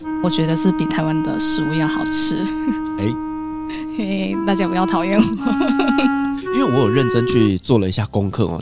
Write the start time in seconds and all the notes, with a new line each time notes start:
0.00 D#4
4.29 E4
5.36 C#4
6.42 F#4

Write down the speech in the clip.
我觉得是比台湾的食物要好吃。哎，嘿，大家不要讨厌我，因为我有认真去做了一下功课哦。